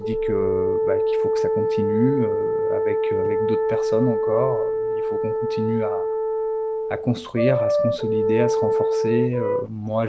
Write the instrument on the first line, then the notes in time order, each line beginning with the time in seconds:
horn
0.00 A4
7.35 D5
7.98 A4
9.32 B4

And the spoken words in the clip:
dit que bah, qu'il faut que ça continue avec, avec d'autres personnes encore. Il faut qu'on continue à, à construire, à se consolider, à se renforcer. moi,